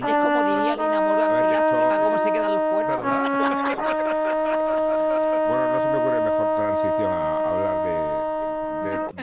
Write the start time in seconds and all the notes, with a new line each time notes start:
0.02 D4
0.77 D#4
3.01 C#4
3.79 D#4